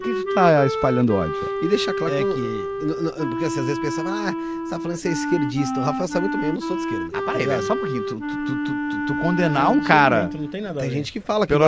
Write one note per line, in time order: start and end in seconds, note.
0.00 0.25 F#4
0.25 0.51 G4
0.53 1.05 A4
1.06 3.16 G4
3.16 5.00 E4
5.01 5.52 D4
5.52 6.05 C4
6.07 6.57 D4
6.57 7.10 E4
7.10 8.16 G4
8.17 10.54 D4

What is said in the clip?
que tu tá espalhando ódio? E deixar claro É que. que- Porque assim, às vezes pensava, ah, você tá falando que você é esquerdista. O Rafael sabe muito bem, eu não sou de esquerda. Ah, tá para aí, ligado? velho, só um pouquinho. Tu, tu, tu, tu, condenar um cara Não tem nada Tem gente que fala que